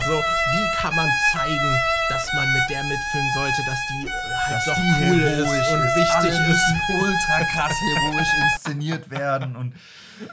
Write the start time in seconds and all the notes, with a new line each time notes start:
0.00 E5
0.90 G#5
1.35 E5
2.27 F#5
2.68 G#5
4.06 F#5
5.43 E5
6.31 F#5
6.74 G#5
7.66 A#5
8.12 G#5